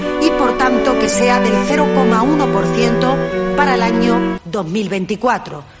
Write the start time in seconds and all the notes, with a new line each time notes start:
0.00 B3 D4 F#4 D5
0.56 A3 C#4
1.12 G3 B3 B4
1.67 F#3 A4
2.19 E3 G4 C#5
3.30 F#3 A#3 F#4
3.84 E4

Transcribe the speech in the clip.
y, por tanto, que sea del 0,1% para el año 2024.